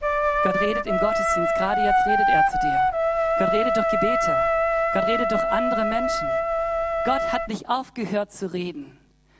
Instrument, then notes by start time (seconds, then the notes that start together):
flute
0.01 D5
0.85 E5
1.67 F#5
2.08 G5
2.50 F#5
2.91 E5